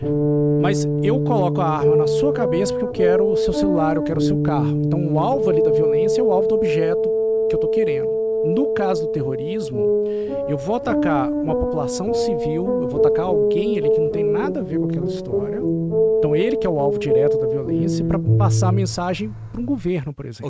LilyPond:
\new Staff \with { instrumentName = "tuba" } { \time 4/4 \tempo 4 = 102 d2. a4 | b4 a4 d'4 d4~ | d4 a2.~ | a1~ |
a8 gis4 cis'4 d'4 b8~ | b8 ais4 b8 a8 gis4 a8 | gis8 fis8 e8 fis8 gis8 e8 a4~ | a8 gis8 a4 e4 a,4 | }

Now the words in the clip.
Mas eu coloco a arma na sua cabeça porque eu quero o seu celular, eu quero o seu carro. Então o alvo ali da violência é o alvo do objeto que eu estou querendo. No caso do terrorismo, eu vou atacar uma população civil, eu vou atacar alguém ali que não tem nada a ver com aquela história. Então ele que é o alvo direto da violência uhum. para passar a mensagem para um governo, por exemplo.